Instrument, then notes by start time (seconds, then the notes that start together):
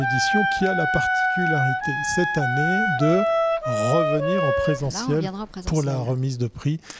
clarinet
0.00 G5
0.60 F#5
1.80 G#5
2.39 F#5
2.99 E5
3.60 D#5
4.18 C#5